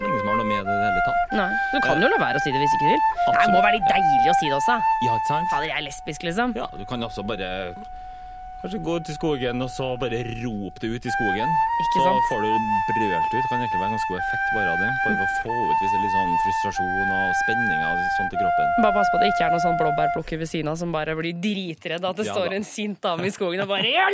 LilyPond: \new Staff \with { instrumentName = "flute" } { \time 4/4 \tempo 4 = 95 c''4 f''4 g''2 | a''4 f''4 g''4 a''4~ | a''4 fis''2.~ | fis''1~ |
fis''4. g''8 a''8 ais''4 a''8~ | a''2~ a''8 g''4.~ | g''8 a''2 g''4.~ | g''4 f''2. | }